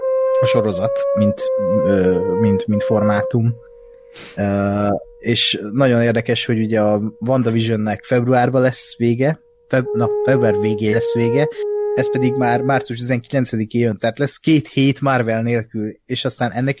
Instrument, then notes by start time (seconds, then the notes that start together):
horn
0.00 C5
0.69 C#5
1.37 C5
2.00 A#4
2.70 C5
3.36 A#4
9.82 G#4
10.89 A#4
11.54 G#4